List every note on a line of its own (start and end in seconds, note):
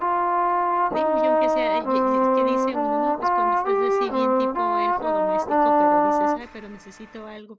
0.00 0.91 F4
0.93 1.83 D#4
1.84 2.73 C4
2.73 3.18 D4
3.21 3.64 F4
3.64 4.10 G4
4.10 4.54 C4
4.54 5.00 F4
5.01 5.46 D#4
5.49 6.40 D4